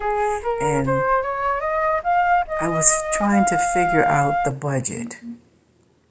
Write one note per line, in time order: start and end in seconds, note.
0.00 0.40 G#4
0.42 0.83 A#4
0.86 1.22 C5
1.22 1.60 C#5
1.60 2.01 D#5
2.03 2.45 F5
2.47 3.29 D#5
3.30 4.51 F5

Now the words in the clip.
And I was trying to figure out the budget.